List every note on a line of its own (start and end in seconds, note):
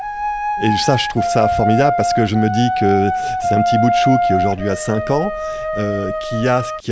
0.00 1.13 G#5
1.15 2.28 F5
2.31 3.41 F#5
3.41 4.54 F5
4.57 6.80 D#5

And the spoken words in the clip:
Et ça, je trouve ça formidable parce que je me dis que c'est un petit bout de chou qui aujourd'hui a 5 ans, euh, qui, a, qui